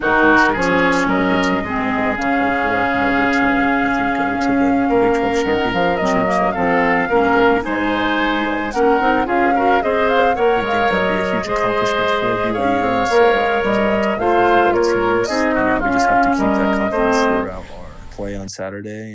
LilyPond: <<
  \new Staff \with { instrumentName = "flute" } { \time 4/4 \tempo 4 = 110 ais'4 cis''4 dis''2 | f''1~ | f''2 fis''8 f''8 dis''4 | f''2 gis''2 |
fis''4 f''4 dis''8 f''8 fis''8 f''8 | dis''2. f''4~ | f''4 dis''4 f''4 cis''4 | dis''4 f''4 dis''2 | }
  \new Staff \with { instrumentName = "oboe" } { \time 4/4 fis'4 gis'4 ais'4 gis'4~ | gis'1~ | gis'4 ais'2. | a'4 ais'4 c''2 |
ais'4 gis'8 ais'8 c''4 cis''4~ | cis''4 c''2 cis''4~ | cis''2 c''4 ais'4 | gis'8 fis'8 f'4 ais'4 c''4 | }
  \new Staff \with { instrumentName = "clarinet" } { \time 4/4 dis'4 cis'2 c'4 | cis'1~ | cis'2. c'8 ais8 | c'4 cis'4 dis'2 |
cis'8 dis'8 f'8 fis'8 gis'4 ais'4~ | ais'4 gis'2. | ais'2 f'2 | dis'4 cis'2 c'4 | }
  \new Staff \with { instrumentName = "bassoon" } { \time 4/4 dis4 f4 fis4 gis4 | cis1 | cis'4 ais4 dis8 f8 fis4 | f4 ais4 gis2 |
ais8 c'8 cis'4 c'4 ais8 gis8 | fis4 gis2 cis'8 c'8 | ais8 gis8 g4 a4 ais4 | c'4 cis'4 g4 a4 | }
>>